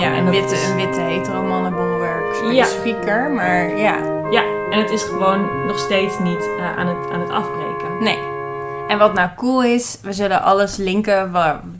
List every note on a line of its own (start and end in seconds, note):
0.00 0.86 C3
0.00 1.69 D#4
0.00 1.28 G4
0.00 1.70 C5
0.86 1.70 C4
1.29 1.70 A4
1.70 2.13 A#3
1.70 2.55 F4
1.70 3.39 A#4
1.70 2.54 D5
2.13 2.55 G#3
2.55 2.97 G3
2.55 3.39 A#3
2.55 4.23 D#5
2.97 3.40 F3
3.39 4.24 D#3
3.39 5.08 D#4
3.39 3.79 G#4
3.79 4.21 G4
4.23 4.64 G#3
4.23 9.28 G#4
4.23 5.07 C5
4.64 5.06 F#3
5.07 5.51 F3
5.07 5.90 F4
5.07 5.90 C#5
5.52 5.92 C#3
5.90 6.77 G#3
5.90 6.32 F#4
5.90 6.74 C5
6.38 6.77 D#4
6.76 9.28 C#3
6.76 9.28 F4
6.76 9.28 C#5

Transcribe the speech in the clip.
Ja, en dat witte, is- een witte heteromannenbolwerk Ja. specifieker, maar ja, Ja, en het is gewoon nog steeds niet eh, aan, het, aan het afbreken. nee. En wat nou cool is, we zullen alles linken, waar,